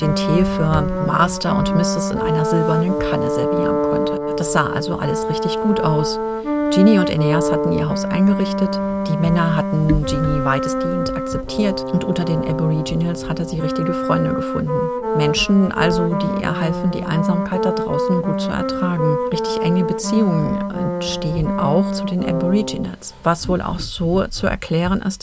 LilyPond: \new Staff \with { instrumentName = "bassoon" } { \time 4/4 \tempo 4 = 84 g4 fis4 g4 a4 | d2. a4~ | a4 d'4 d4 g4~ | g2 c'2 |
c2. c'4~ | c'8 b8 a8 gis8 a8 g8 f4 | g8 a8 b8 g8 c'8 b8 a4 | g4 f4 g4 c4 | }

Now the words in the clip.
den Tee für Master und Mrs. in einer silbernen Kanne servieren konnte. Das sah also alles richtig gut aus. Genie und Aeneas hatten ihr Haus eingerichtet. Die Männer hatten Genie weitestgehend akzeptiert und unter den Aboriginals hatte sie richtige Freunde gefunden. Menschen also, die ihr halfen, die Einsamkeit da draußen gut zu ertragen. Richtig enge Beziehungen entstehen auch zu den Aboriginals, was wohl auch so zu erklären ist,